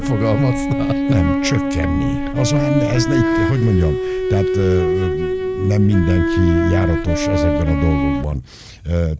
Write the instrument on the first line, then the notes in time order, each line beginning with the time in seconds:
viola
0.00 C#4
2.35 D4
2.93 E4
3.55 F#4
5.91 E4
7.06 D4
7.65 C#4